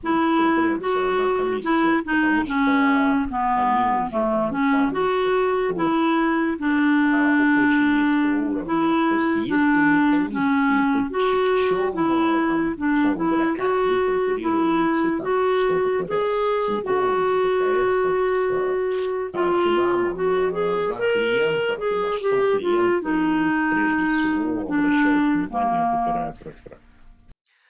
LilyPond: \new Staff \with { instrumentName = "clarinet" } { \time 4/4 \tempo 4 = 73 e'4 fis'4 e'8 dis'8 cis'4 | b4 a8 cis'8 fis'4 e'4 | d'2~ d'8 e'4 d'8~ | d'8 cis'4 fis'4 e'4 d'8 |
e'8 fis'4 e'4 fis'4 gis'8~ | gis'8 fis'2. f'8~ | f'8 fis'8 gis'8 ais'4 gis'8 g'8 f'8 | dis'2 d'4 ais4 | }